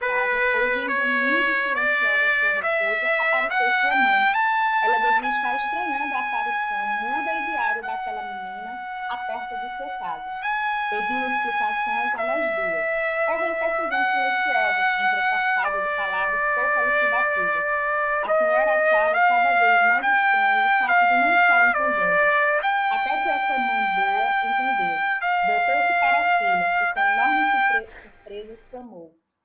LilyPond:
\new Staff \with { instrumentName = "trumpet" } { \time 4/4 \tempo 4 = 69 b'4 cis''4 d''4 e''4 | fis''8 g''8 a''4 gis''2~ | gis''4 fis''2. | gis''2 e''2 |
fis''2 d''2~ | d''4 dis''4 f''4 g''4 | f''4 d''4 g''2~ | g''4 f''2 g''4 | }